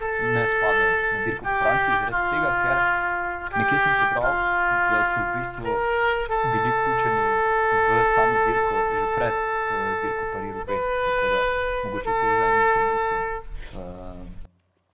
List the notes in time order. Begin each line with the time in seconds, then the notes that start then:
0.00 A4
1.44 G4
2.11 F4
3.50 G4
4.21 F4
5.64 A#4
6.29 A4
10.67 B4
12.05 A4